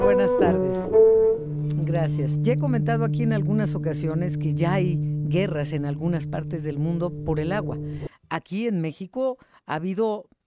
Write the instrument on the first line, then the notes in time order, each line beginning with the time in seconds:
tuba
0.00 B3
0.44 F#3
0.91 A3
1.36 D3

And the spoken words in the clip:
Buenas tardes. Gracias. Ya he comentado aquí en algunas ocasiones que ya hay guerras en algunas partes del mundo por el agua. Aquí en México ha habido